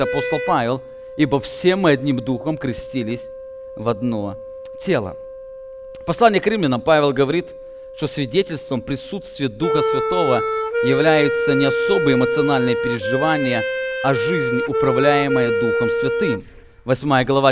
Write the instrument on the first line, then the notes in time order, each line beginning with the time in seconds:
clarinet
0.00 B4
0.56 C5
9.60 A4
10.71 A#4
13.00 C5
14.11 A#4
14.70 A4
15.26 A#4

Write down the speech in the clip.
апостол Павел, ибо все мы одним Духом крестились в одно тело. Послание к римлянам Павел говорит, что свидетельством присутствия Духа Святого являются не особые эмоциональные переживания, а жизнь, управляемая Духом Святым. 8 глава